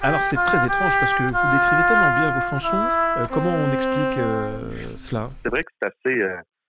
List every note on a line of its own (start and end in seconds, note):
0.00 0.33 G4
0.34 0.67 F4
0.67 1.32 G4
1.32 2.61 F4
2.61 3.27 E4
3.29 4.61 C4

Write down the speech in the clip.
Alors c'est très étrange parce que vous décrivez tellement bien vos chansons. Euh, comment on explique euh, cela? C'est vrai que c'est assez euh,